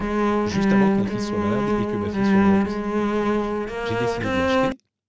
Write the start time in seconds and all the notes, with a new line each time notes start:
0.00 G#3
0.52 G3
1.09 G#3
2.13 G3
2.65 G#3
3.68 A#3
4.23 C4